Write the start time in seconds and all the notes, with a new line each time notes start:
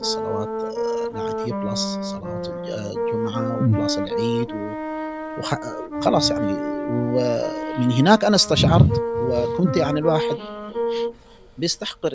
0.00 A3
0.73 A#3
1.12 A3
1.48 G3
2.21 F3
2.93 A#3
3.31 C4
3.71 D4
4.08 A#3
4.46 D#4
5.89 D4
7.41 D#4
8.11 G#3
8.88 A#3
9.63 C4
10.01 A#3
10.37 G#3
10.72 A#3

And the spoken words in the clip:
الصلوات آه، العاديه plus صلوات الج- آه، الجمعة و plus العيد و- وخلاص يعني ومن هناك أنا استشعرت وكنت يعني الواحد بيستحقر